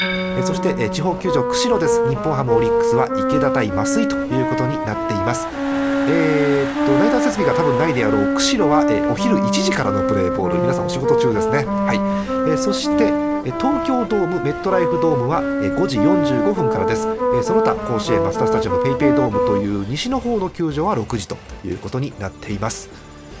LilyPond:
\new Staff \with { instrumentName = "bassoon" } { \time 4/4 \tempo 4 = 98 fis2 b4 ais8 gis8 | ais4 c'4 cis'4 dis'4 | e'4 cis'2 d'4 | b4 cis'4 d'4 g4 |
c'4 f4 ais8 a8 g4 | c'4 d'4 e'4 f'4 | b4 cis'4 d'4 a4 | b8 a8 gis8 e8 a8 b8 d'8 b8 | }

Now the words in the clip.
大。そして地方球場釧路です。日本ハムオリックスは池田対増井ということになっています。えー、っとナイター設備が多分ないであろう釧路は、えお昼1時からのプレーボール。皆さんお仕事中ですね。はい、えー、そして 東京ドームメットライフドームは5時45分からです。その他甲子園マスタースタジアムペイペイドームという西の方の球場は6時ということになっています。